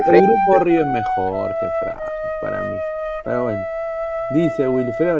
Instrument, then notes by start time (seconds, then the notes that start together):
flute
0.00 G5
0.67 F#5
1.31 E5
1.96 D#5
3.24 E5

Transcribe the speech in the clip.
el- el grupo Río es mejor que Frágil, para mí. Pero bueno. Dice Wilfredo,